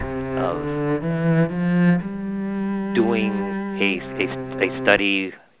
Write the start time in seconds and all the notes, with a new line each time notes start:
0.00 C3
0.51 D3
1.01 E3
1.50 F3
2.01 G3
3.96 C3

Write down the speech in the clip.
of doing a a, a study